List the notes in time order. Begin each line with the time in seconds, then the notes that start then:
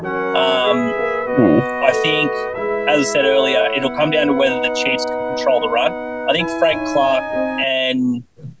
0.00 F#3 C#4 A#4 F#5
0.60 G#3 G#4 B4 E5
0.97 A#3
1.25 B3 F#4 D#5
1.89 A3
2.53 G#3 E4 E5
3.18 A3 C#5 F#5
3.80 B3 B4
4.46 D#4
6.37 E4 G#5
6.68 D#4 C#5
6.99 C#4 D#4 D#5
7.34 C4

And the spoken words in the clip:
Um, Ooh. I think, as I said earlier, it'll come down to whether the Chiefs can control the run. I think Frank Clark and